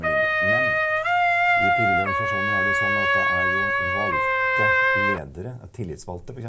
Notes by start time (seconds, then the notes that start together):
0.02 D#5
1.03 F5
2.05 C#5
4.11 C5